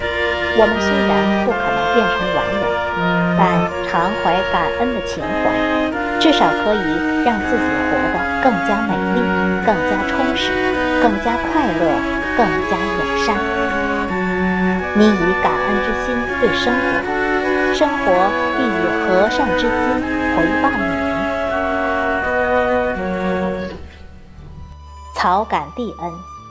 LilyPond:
<<
  \new Staff \with { instrumentName = "clarinet" } { \time 4/4 \tempo 4 = 81 d''4 dis''4 f''4 d''4 | dis''4 cis''2 dis''4 | f''4 fis''2 f''4 | fis''2. gis''4~ |
gis''2 fis''4 a''4 | gis''8 a''8 gis''2 fis''8 gis''8~ | gis''4 fis''2 gis''4 | e''2 dis''4 cis''4 | }
  \new Staff \with { instrumentName = "oboe" } { \time 4/4 ais'2 c''4. ais'8~ | ais'8 a'8 ais'2 gis'4 | ais'2 gis'2 | ais'4 b'2. |
cis''1 | d''2 cis''8 b'8 a'8 b'8 | cis''2 b'8 a'8 gis'4~ | gis'4 fis'2. | }
  \new Staff \with { instrumentName = "cello" } { \time 4/4 f'4 g'4 f'2~ | f'2. dis'4 | f'4 dis'2 cis'4~ | cis'4 dis'8 e'8 fis'8 dis'8 e'4~ |
e'8 fis'8 gis'4 cis'4 fis'4~ | fis'2 f'4 fis'4 | e'2 dis'2 | cis'2 b4 ais4 | }
  \new Staff \with { instrumentName = "cello" } { \time 4/4 ais4 g4 a4 ais4 | f4 ais2 c'4 | d'4 dis'4 c'4 cis'4 | fis4 b8 cis'8 dis'8 b8 e'8 dis'8 |
cis'8 dis'8 e'8 cis'8 a8 gis8 fis4 | b2 cis'4 d'4 | cis'8 b8 a4 b4 c'4 | cis'4 ais4 b4 fis4 | }
>>